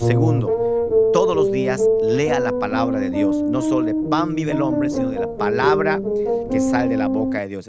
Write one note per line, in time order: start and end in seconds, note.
0.00 0.43 A#2
0.46 0.89 A#3
0.89 1.33 A3
1.33 1.77 G3
1.77 2.22 A3
2.26 2.70 B3
2.70 3.13 C4
3.13 3.57 D4
3.58 4.03 D#4
4.03 4.47 D#3
4.49 4.70 D#4
4.70 4.92 D4
4.93 5.15 C4
5.15 5.37 A#3
5.37 5.59 G#3
5.62 6.03 G3
6.03 6.25 G#3
6.25 6.48 A#3
6.49 7.38 C4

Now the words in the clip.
Segundo, todos los días lea la palabra de Dios. No solo de pan vive el hombre, sino de la palabra que sale de la boca de Dios.